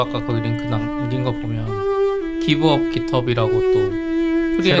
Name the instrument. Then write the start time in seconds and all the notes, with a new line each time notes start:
viola
0.03 D4
1.66 G4
2.20 E4
3.36 F#4
3.90 E4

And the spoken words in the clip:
아까 거기 링크 남긴 거 보면 Give Up GitHub라고 또 free and